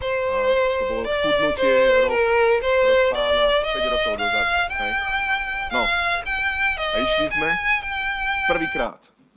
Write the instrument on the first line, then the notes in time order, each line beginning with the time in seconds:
violin
0.01 C5
1.04 D5
1.57 C5
2.08 A#4
2.61 C5
3.14 D5
3.63 D#5
4.18 F5
4.69 G5
5.70 F5
6.25 G5
6.77 D#5
7.30 G#5
7.82 G5